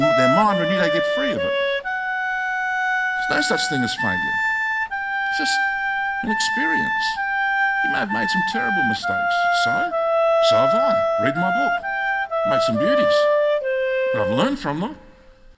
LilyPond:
\new Staff \with { instrumentName = "clarinet" } { \time 4/4 \tempo 4 = 132 e''4 d''2 cis''4 | fis''1~ | fis''8. a''2 g''4~ g''16~ | g''4.~ g''16 a''2 g''16~ |
g''4.~ g''16 a''4 g''4 f''16~ | f''4.~ f''16 e''2~ e''16~ | e''4 f''4 g''4 e''4 | d''2 c''2 | }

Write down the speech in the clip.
their mind renewed, they get free of it. There's no such thing as failure. It's just an experience. You may have made some terrible mistakes. So? So have I. Read my book. Made some beauties. But I've learned from them.